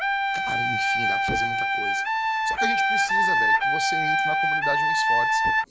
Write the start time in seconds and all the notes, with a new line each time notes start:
0.00 G5
2.04 A5
2.57 G5
3.08 A5
3.60 G5
4.61 A5